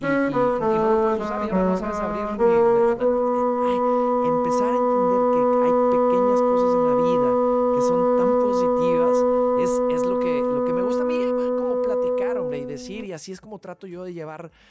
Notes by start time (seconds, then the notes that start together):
0.02 C#4
0.32 B3
0.59 A3
1.17 G#3
1.51 F#3
1.81 G#3
2.37 A#3
2.97 B3